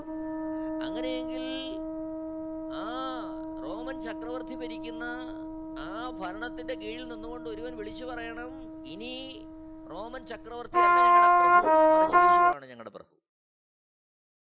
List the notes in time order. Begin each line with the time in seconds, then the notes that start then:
0.00 D#4
10.73 F4
11.64 D#4
12.12 F4